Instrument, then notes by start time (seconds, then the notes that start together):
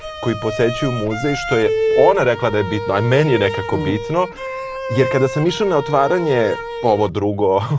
violin
0.00 D#5
1.10 F5
1.64 A4
2.15 A#4
4.36 C5
5.46 A#4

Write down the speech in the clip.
koji posećuju muzej, što je ona rekla da je bitno, a meni je nekako Mm. bitno, jer kada sam išao na otvaranje ovo drugo,